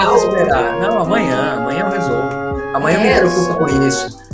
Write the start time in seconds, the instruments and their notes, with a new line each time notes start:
0.00 tuba G#3, saxophone G#4 C5, clarinet D#5
0.27 saxophone F#4
0.51 tuba A#3, saxophone F4 A#4, clarinet C#5
1.03 tuba C4, saxophone D#4 G#4, clarinet D#5
1.53 tuba C#4, saxophone C#4, clarinet F5
2.06 tuba C#3
2.56 tuba C#4, clarinet G#5
3.06 tuba B3, saxophone F4 C#5
3.56 tuba A#3, saxophone F#4, clarinet F#5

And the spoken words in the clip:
eu posso esperar. Não, amanhã, amanhã eu resolvo. Amanhã é, eu me preocupo com isso.